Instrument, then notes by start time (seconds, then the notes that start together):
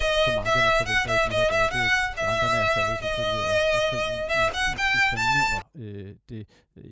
violin
0.00 D#5
0.45 E5
0.85 F#5
1.07 E5
1.30 D#5
1.51 E5
1.70 F#5
2.16 E5
3.01 D#5
4.28 E5
4.53 F#5
4.77 G5
5.16 A5